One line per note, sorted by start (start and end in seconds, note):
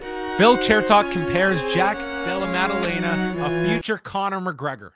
0.00 0.93 D#4
0.00 0.95 F#4
0.00 0.48 A#4
0.00 0.96 F#5
0.48 0.96 C5
0.93 1.41 C#4
0.93 1.44 F4
0.93 3.81 C#5
0.93 1.92 G#5
1.46 1.93 C4
1.46 1.92 G#4
1.92 2.40 A#3
1.92 2.87 C#4
1.92 2.39 F#5
2.39 2.88 G#3
2.39 2.87 F5
2.87 3.34 F#3
2.87 3.33 D#4
2.87 3.34 F#5
3.33 3.81 E3
3.33 3.81 F4
3.33 3.81 G#5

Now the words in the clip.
Phil Chertok compares Jack Della Maddalena, a future Conor McGregor.